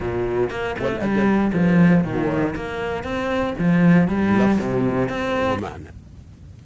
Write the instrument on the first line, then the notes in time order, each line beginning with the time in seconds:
cello
0.00 A#2
0.50 A#3
0.78 A3
1.00 G3
1.53 F3
2.04 D#3
2.55 A#3
3.03 C4
3.58 F3
4.07 G3
4.59 C3
5.08 C4